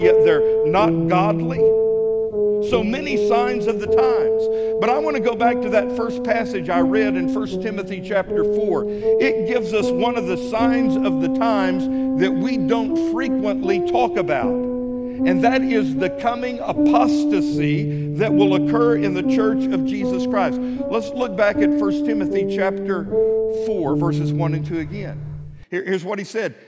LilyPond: \new Staff \with { instrumentName = "tuba" } { \time 4/4 \tempo 4 = 78 a4 e4 a4 gis8 fis8 | gis4 a2 b4~ | b8. c'4 fis4 gis4 a16~ | a8. b4 c'2~ c'16~ |
c'8. e'8 c'8 f'4 b4 c'16~ | c'8. cis'4 d'4 d4 d'16~ | d'4 c'4 b4 cis'4 | d'4 g4 a4 d4 | }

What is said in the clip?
yet they're not godly. So many signs of the times. But I want to go back to that first passage I read in 1 Timothy chapter 4. It gives us one of the signs of the times that we don't frequently talk about and that is the coming apostasy that will occur in the church of Jesus Christ. Let's look back at 1 Timothy chapter 4, verses 1 and 2 again. here's what he said.